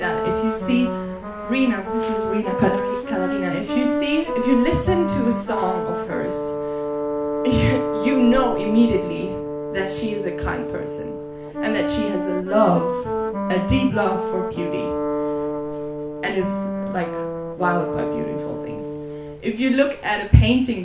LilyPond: \new Staff \with { instrumentName = "bassoon" } { \time 4/4 \tempo 4 = 99 a4 fis4 gis4 a4 | b4 cis'4 d'4 b4 | g4 a4 d2~ | d1~ |
d2. d'4~ | d'8 cis'8 b8 a8 g4 a4 | d2. g4 | e4 d2. | }